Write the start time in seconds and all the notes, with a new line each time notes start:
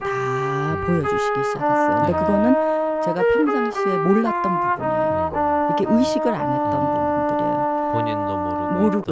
0.00 G4
1.03 G#4
1.59 D4
2.11 D#4
3.17 A#4
3.46 G#4
3.74 G4
4.25 F4
4.79 D#4
5.34 D4
5.84 D#4
6.37 D4